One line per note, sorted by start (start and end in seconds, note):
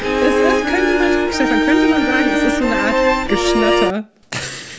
0.00 0.62 C4
0.00 0.67 D#4
0.00 0.65 G#4
0.00 1.31 G#5
0.62 1.27 D4
0.62 2.60 A#4
0.69 1.33 F4
1.31 1.96 D#4
1.31 3.28 D#4
1.31 2.61 G5
1.98 2.62 D4
2.60 3.26 C4
2.60 3.25 C5
2.60 3.27 A5
3.26 3.90 A#3
3.26 3.90 F4
3.26 3.90 D5
3.26 3.90 A#5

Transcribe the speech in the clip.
Es ist, könnte man, Stefan, könnte man sagen, es ist so eine Art Geschnatter.